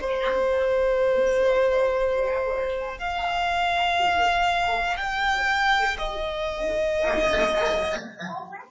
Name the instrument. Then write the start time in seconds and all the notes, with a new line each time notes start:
violin
0.00 C5
2.99 F5
4.97 G5
5.98 D#5